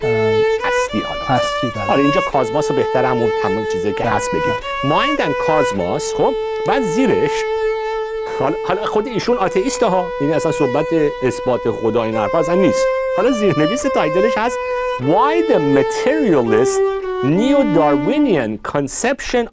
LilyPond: \new Staff \with { instrumentName = "violin" } { \time 4/4 \tempo 4 = 104 a'4 b'8 d''4. cis''4 | a'2. b'4 | cis''4 b'4 a'2~ | a'1 |
b'1~ | b'4 c''2 d''4 | c''4 b'4 a'2~ | a'8 g'4 fis'8 d'2 | }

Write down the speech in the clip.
هستی حالا. هستی بله. آره اینجا کازماس رو بهتر همون تمام چیزایی که بله، هست بگیم. مایند اند کازماس خب بعد زیرش حالا خود ایشون آتئیسته ها یعنی اصلا صحبت اثبات خدا این حرف اصلا نیست. حالا زیرنویس تایتلش هست Why the materialist neo-Darwinian conception